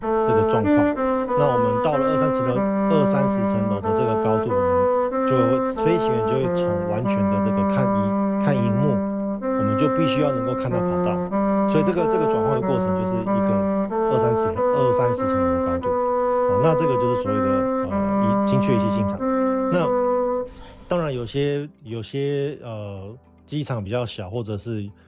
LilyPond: \new Staff \with { instrumentName = "bassoon" } { \time 4/4 \tempo 4 = 94 a4 d'8 c'8 b4 c'4 | g2 a4 b4 | c'4 a4 f4 g4~ | g2~ g8. c'4~ c'16~ |
c'8. f4 g4 a4 fis16~ | fis8. g4 a4 b4 c'16~ | c'8. b2~ b16 c'4 | g2 c'4 b4 | }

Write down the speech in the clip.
这个状况。那我们到了二三十楼二三十层楼的这个高度，我们就会飞行员就会从完全的这个看一看荧幕，我们就必须要能够看到跑道。所以这个这个转换的过程就是一个二三十二三十层楼的高度。好，那这个就是所谓的呃，一精确仪器进场。那当然有些有些呃机场比较小，或者是